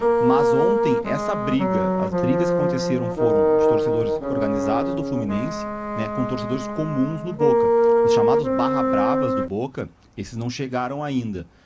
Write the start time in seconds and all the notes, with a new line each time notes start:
0.00 A#3
1.03 G#3
1.58 F#3
2.11 F3
3.15 D#3
4.20 C#3
5.28 G#3
7.38 A#3
8.42 C4